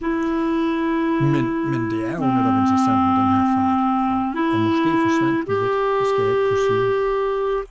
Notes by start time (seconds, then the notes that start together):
0.01 E4
2.17 C4
4.34 E4
5.46 G4